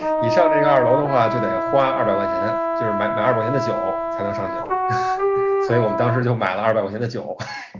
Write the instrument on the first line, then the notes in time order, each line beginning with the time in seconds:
trombone
0.00 D#4
1.04 E4
4.69 F#4
5.18 G4
5.69 E4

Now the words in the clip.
你上这个二楼的话，就得花二百块钱，就是买买二百块钱的酒才能上去，所以我们当时就买了二百块钱的酒。